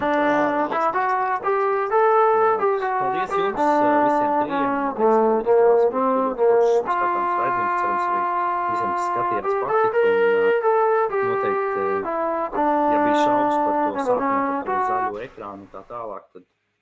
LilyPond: \new Staff \with { instrumentName = "trombone" } { \time 4/4 \tempo 4 = 127 d'4. e'8 fis'4 g'4 | a'4. g'8 fis'4 g'8 d'8~ | d'4. cis'4 a4 ais8~ | ais8 c'4 ais4 f'4.~ |
f'1 | g'8 a'8 ais'4. a'4 g'8~ | g'4. e'4 d'4.~ | d'4. cis'16 b16 cis'4 fis'4 | }